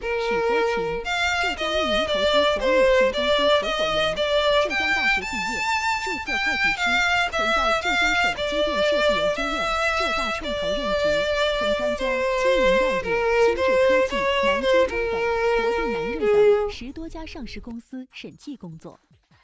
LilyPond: \new Staff \with { instrumentName = "violin" } { \time 4/4 \tempo 4 = 115 ais'2 f''4 dis''4 | d''4 c''4 d''4 dis''4 | d''4 g''4 a''2 | g''4 f''4 e''4 f''4 |
d''2 e''2 | d''2. c''4~ | c''4 ais'4 c''4 cis''4 | c''8 ais'2~ ais'8 gis'4 | }